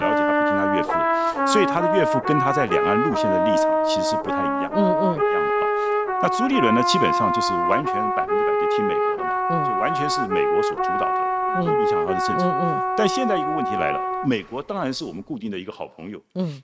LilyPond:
\new Staff \with { instrumentName = "trombone" } { \time 4/4 \tempo 4 = 134 d'2 e'4 cis'4 | dis'4 fis'4 gis'4 dis'4~ | dis'4. cis'4 dis'4 gis'8~ | gis'4. fis'4 f'4.~ |
f'4. fis'4 gis'4.~ | gis'8 fis'2~ fis'8 gis'4 | fis'2 gis'4 fis'4~ | fis'1 | }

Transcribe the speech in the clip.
了解，他不听他岳父的，所以他的岳父跟他在两岸路线的立场其实是不太一样，嗯嗯，不太一样的哈。那朱立伦呢，基本上就是完全百分之百就听美国的嘛，就完全是美国所主导的，影响他的政策。但现在一个问题来了，美国当然是我们固定的一个好朋友，嗯。